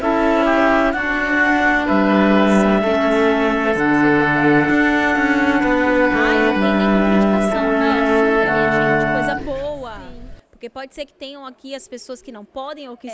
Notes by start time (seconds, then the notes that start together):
0.00 C#4 E4 A4 E5
0.45 G4
0.92 D4 F#4 F#5
1.86 G3 B4 E5
2.81 A3 C#4 A4
3.74 D3 D4 F#5
4.70 D4
5.15 C#4
5.60 B3 B4
6.13 A3
6.54 G3 E5
7.50 A3 C#4 A4
8.43 D3 A3 F#5